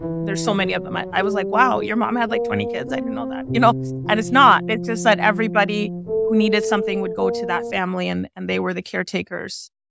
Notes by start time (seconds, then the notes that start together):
0.00 E3
0.59 F#3
1.18 G3
1.72 G#3
2.28 A#3
2.87 C4
3.48 C3
4.03 F3
6.07 A3
7.17 A#3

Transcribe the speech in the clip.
there's so many of them. I, I was like, wow, your mom had like 20 kids. I didn't know that, you know, and it's not. It's just that everybody who needed something would go to that family and, and they were the caretakers.